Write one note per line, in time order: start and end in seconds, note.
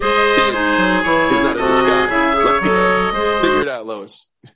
0.00 0.77 G#3
0.00 0.52 G#4
0.00 0.52 C5
0.00 0.51 D#5
0.51 1.03 D#4
0.51 1.57 G#4
0.51 1.03 C5
0.77 1.03 F#3
1.03 1.29 E3
1.03 1.55 E4
1.03 1.55 C#5
1.29 1.55 C#3
1.56 2.07 C3
1.56 2.09 F#4
1.56 1.83 A4
1.56 2.08 D#5
1.83 2.35 G#4
2.07 2.60 C#3
2.07 2.33 E4
2.07 2.61 E5
2.33 2.59 G#4
2.33 3.13 C#5
2.60 3.11 F#3
2.60 3.14 A4
2.60 3.63 D#5
3.11 3.63 G#3
3.11 3.39 G#4
3.11 3.63 C5
3.39 3.63 F#4